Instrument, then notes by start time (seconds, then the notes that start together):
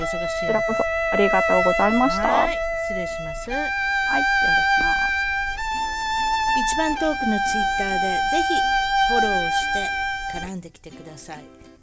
violin
0.00 E5
3.48 G5
5.57 A5
6.96 G5